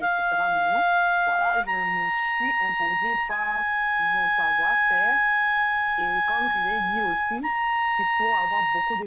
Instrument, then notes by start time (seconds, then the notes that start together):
clarinet
0.00 F5
1.65 A#5
3.28 G#5
7.42 A#5